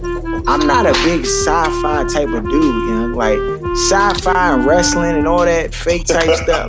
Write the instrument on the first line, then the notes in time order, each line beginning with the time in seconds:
clarinet
0.00 F4
0.21 E4
0.43 F4
1.21 G4
1.60 F4
2.21 E4
2.42 F4
3.18 G4
3.59 F4
4.22 G4
4.39 D4